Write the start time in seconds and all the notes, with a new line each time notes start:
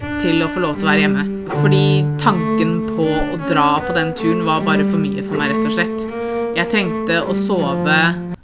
0.00 D4
0.74 G3
1.53 D3
2.27 A3
3.03 D4
3.39 C#4
3.79 B3
4.18 A3
4.57 G3
5.35 A3
6.09 A#3
6.84 A3
7.25 G3
7.59 F3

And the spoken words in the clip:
til å få lov til å være hjemme. Fordi tanken på å dra på den turen var bare for mye for meg, rett og slett. Jeg trengte å sove